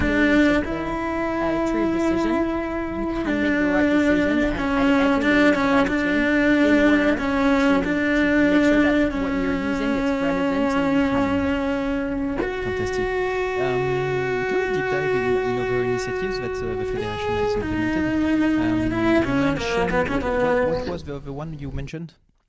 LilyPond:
\new Staff \with { instrumentName = "cello" } { \time 4/4 \tempo 4 = 92 d'4 e'2.~ | e'4 d'2 cis'4 | d'8 cis'8 d'2 cis'4 | d'2 cis'2~ |
cis'2. fis'4~ | fis'1~ | fis'2 gis'4 dis'4~ | dis'4 e'8 cis'8 ais8 b16 cis'16 b4 | }